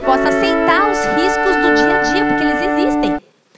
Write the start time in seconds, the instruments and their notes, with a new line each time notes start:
0.00 bassoon C#4, clarinet F#4, oboe A4, flute E5
0.42 clarinet E4
0.75 bassoon D4, clarinet D4, flute F#5
1.62 bassoon D3
2.39 bassoon D4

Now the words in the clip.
possa aceitar os riscos do dia a dia, porque eles existem.